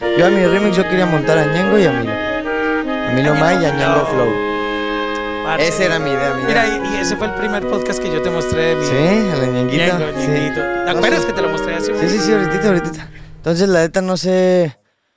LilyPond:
<<
  \new Staff \with { instrumentName = "clarinet" } { \time 4/4 \tempo 4 = 148 d''4 dis''2 c''4 | cis''4 dis''4 ais'4 dis''4 | f''4 g''4 gis''2~ | gis''4.~ gis''16 dis''4 f''4 fis''16~ |
fis''8. gis''4 fis''4 dis''4~ dis''16~ | dis''1~ | dis''2 f''4 cis''4 | dis''8 cis''8 b'4 ais'2 | }
  \new Staff \with { instrumentName = "oboe" } { \time 4/4 ais'2 gis'8 g'8 gis'4~ | gis'8 g'8 gis'4 g'4 gis'4~ | gis'4 ais'4 c''2~ | c''2~ c''8. cis''4~ cis''16~ |
cis''8. b'4 ais'4 b'4~ b'16~ | b'1~ | b'4 gis'2 ais'4~ | ais'4. gis'8 g'2 | }
  \new Staff \with { instrumentName = "viola" } { \time 4/4 f'4 ais4 dis'2 | cis'4 dis'2. | cis'2 dis'2~ | dis'4.~ dis'16 gis'2 cis'16~ |
cis'4.~ cis'16 fis'2~ fis'16~ | fis'1~ | fis'2 f'2 | dis'1 | }
  \new Staff \with { instrumentName = "tuba" } { \time 4/4 ais8 gis8 g8 f8 dis4 gis4 | ais4 c'8 cis'8 dis'4 c'4 | cis'4 ais4 gis2~ | gis2~ gis8. cis'8 b8 ais16~ |
ais16 gis8 fis8 f8 fis4 b4~ b16~ | b1~ | b4 c'4 cis'4 ais4 | g4 gis4 dis2 | }
>>